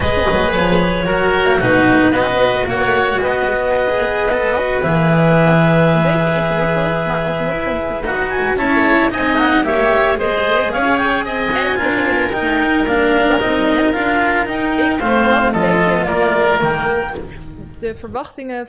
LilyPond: <<
  \new Staff \with { instrumentName = "clarinet" } { \time 4/4 \tempo 4 = 112 dis''4 cis''2 b'4 | dis''4 fis''4 dis''2~ | dis''4 e''2.~ | e''2. fis''8 gis''8 |
a''4 gis''8 fis''8 e''4 dis''4 | f''8 g''8 gis''2 g''4 | f''4 dis''4 f''4 g''4 | f''4 dis''4 d''4 g''4 | }
  \new Staff \with { instrumentName = "oboe" } { \time 4/4 b'2 ais'4 fis'4 | b'4 cis''4 b'2~ | b'1~ | b'1 |
cis''4 dis''4 cis''4 c''4 | cis''4 dis''4 ais'2~ | ais'1 | c''4 a'4 ais'2 | }
  \new Staff \with { instrumentName = "cello" } { \time 4/4 gis'2 fis'4 dis'4 | fis'2.~ fis'16 gis'8. | a'8 fis'8 gis'2.~ | gis'2. fis'4 |
e'4 dis'4 g'4 gis'4~ | gis'4. fis'8 f'4 dis'4 | d'4 dis'4 f'4 dis'4 | c'4 f'2 ais4 | }
  \new Staff \with { instrumentName = "double bass" } { \time 4/4 gis8 fis8 f4 fis4 b,4 | b4 ais4 b2~ | b4 e2.~ | e2 e'4 dis'4 |
cis'4 c'4 ais4 gis4 | cis'4 c'4 d'4 dis'4 | ais4 c'4 d'4 dis'4 | a4 f4 ais4 dis4 | }
>>